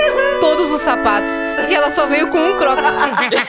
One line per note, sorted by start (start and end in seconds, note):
0.00 0.79 B3
0.00 0.77 F#4
0.00 0.77 B4
0.00 0.81 D5
0.77 1.55 C#4
0.77 1.54 E4
0.77 2.31 A4
0.77 1.56 E5
1.55 1.94 D4
1.55 3.07 F#5
1.95 2.34 C#4
1.95 2.32 E4
2.32 2.72 B3
2.32 3.07 F#4
2.32 2.69 D5
2.69 3.07 A3
2.69 3.07 C#5